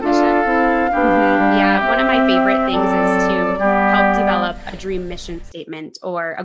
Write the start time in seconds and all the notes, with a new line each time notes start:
0.00 D4 F4 A4 F5
0.44 C4 E4
0.90 B3 D4 G4
1.37 G3
1.79 C4 E5
2.71 F#3 A4 D5
3.58 G3 B3 G4